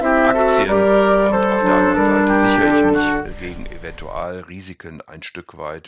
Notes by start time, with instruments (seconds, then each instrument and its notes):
0.00 bassoon C4, clarinet E4, oboe G4, flute E5
0.33 clarinet F#4, oboe A4
0.67 bassoon G3, clarinet G4, oboe A#4, flute D5
1.30 clarinet A4, oboe A4, flute C5
1.61 bassoon F#3, clarinet D4
1.94 bassoon G3, flute A#4
2.27 oboe G4
2.59 bassoon D3, flute A4
2.93 oboe F#4